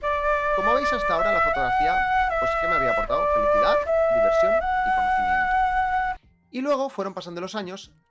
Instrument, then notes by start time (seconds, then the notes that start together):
flute
0.02 D5
1.17 E5
1.53 F#5
2.29 E5
3.08 D5
3.85 E5
4.60 F#5